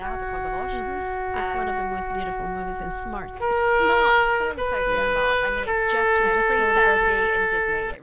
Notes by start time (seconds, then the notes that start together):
0.00 F#4
3.40 A#4
4.57 B4
5.66 A4